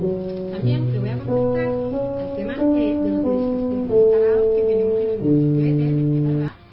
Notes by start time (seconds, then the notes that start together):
0.00 F#3
0.62 B2
1.27 B3
1.91 C#4
2.58 D4
3.23 B3
3.89 A3
5.21 D3